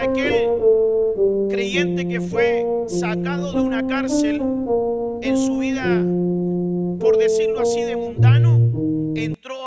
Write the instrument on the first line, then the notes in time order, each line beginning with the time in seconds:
tuba
0.00 C4
0.29 A#3
0.59 A3
1.16 G3
1.73 F3
2.32 A#3
2.90 F3
3.53 C4
4.09 D4
4.38 C4
4.66 A#3
5.24 C4
5.83 F3
7.00 A3
7.56 A#3
8.17 A#2
8.73 D#3